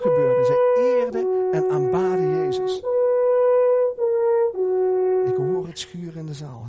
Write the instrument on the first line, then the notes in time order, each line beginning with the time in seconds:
horn
0.00 B4
1.11 F#4
2.83 B4
3.97 A#4
4.53 F#4